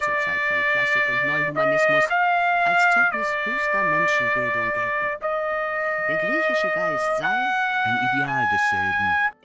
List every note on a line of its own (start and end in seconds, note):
0.00 1.54 D5
1.55 2.07 D#5
2.09 3.11 F5
3.11 5.18 D5
5.21 7.22 D#5
7.22 8.26 F#5
8.27 9.30 G#5